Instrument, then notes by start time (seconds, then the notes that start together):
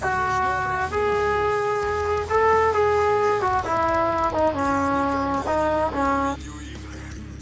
trombone
0.02 F#4
0.91 G#4
2.29 A4
2.73 G#4
3.41 F#4
3.64 E4
4.33 D#4
4.54 C#4
5.46 D#4
5.92 C#4